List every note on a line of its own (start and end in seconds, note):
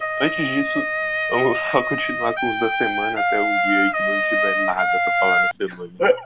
0.00 2.36 D#5
2.36 3.15 G5
3.15 3.93 F5
3.93 4.72 D#5
4.78 5.51 F5